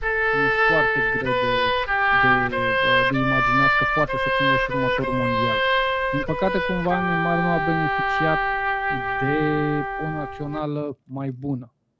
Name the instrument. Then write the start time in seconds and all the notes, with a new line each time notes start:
oboe
0.01 A4
1.24 B4
1.87 G4
2.51 C5
3.13 D5
4.08 C5
4.69 B4
5.02 C5
6.26 B4
6.88 G4